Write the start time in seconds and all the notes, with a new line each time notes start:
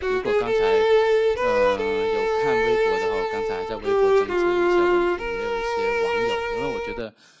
0.01 F#4
0.25 G#4
0.45 A4
1.35 B4
1.77 A4
3.84 G4
4.29 F4
5.18 A#4